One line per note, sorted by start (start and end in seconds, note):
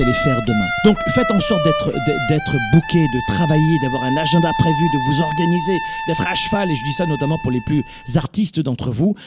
0.00 0.46 E5
0.47 0.94 F5
0.96 1.39 E5
1.39 1.86 D5
1.93 2.37 F5
2.37 2.82 G5
2.82 8.25 A5